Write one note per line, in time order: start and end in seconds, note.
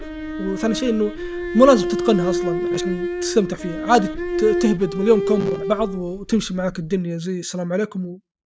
0.00 1.17 D#4
1.17 3.57 F4
3.58 4.17 D#4
4.17 4.77 F4
4.81 6.01 G4